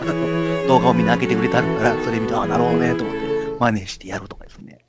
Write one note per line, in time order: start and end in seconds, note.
0.00 0.62 E3
0.00 0.59 E4
0.00 1.22 G#4
0.00 0.90 C#5
0.60 1.21 F3
0.60 1.79 C#4
0.90 1.20 B4
1.21 1.50 F#3
1.21 2.39 F#4
1.21 2.40 A4
1.50 1.79 E3
1.79 2.09 D#3
1.79 2.99 B3
2.11 2.40 B2
2.39 2.99 E3
2.39 3.58 E4
2.39 3.00 G#4
2.99 3.59 C#3
2.99 3.58 A3
2.99 3.61 A4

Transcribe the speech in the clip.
動画をみんな開けてくれてあるから、それ見て、あなるほどねと思って、真似してやるとかですね。